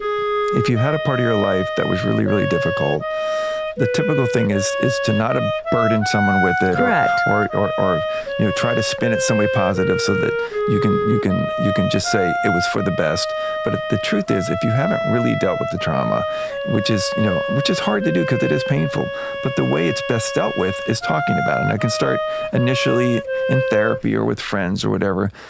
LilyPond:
\new Staff \with { instrumentName = "clarinet" } { \time 4/4 \tempo 4 = 80 gis'4 dis''2 cis''4 | dis''4 b'4 cis''4 dis''8 e''8 | fis''4 f''4 dis''4 cis''4 | c''4 ais'4 gis'4 dis''4 |
f''4 dis''2 e''4~ | e''4 dis''4 cis''2 | c''4 cis''2. | f''4 dis''4 cis''4 c''4 | }